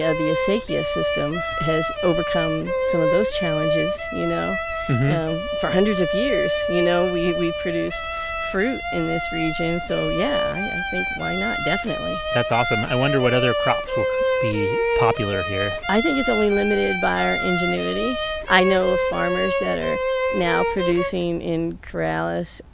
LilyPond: \new Staff \with { instrumentName = "violin" } { \time 4/4 \tempo 4 = 91 c''4 d''4 e''4 d''4 | c''4 d''4 e''2 | d''1 | e''4 f''2 d''4 |
g''4 f''4 dis''4 f''8 dis''8 | d''4 c''4 ais'4 dis''4 | f''4 g''4 f''4 dis''4 | cis''8 c''8 cis''4 c''4 ais'8 c''16 cis''16 | }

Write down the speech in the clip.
of the acequia system has overcome some of those challenges, you know. Mhm. um, for hundreds of years. You know, we, we produced fruit in this region. So, yeah, I, I think why not? Definitely. That's awesome. I wonder what other crops will be popular here. I think it's only limited by our ingenuity. I know of farmers that are now producing in Corrales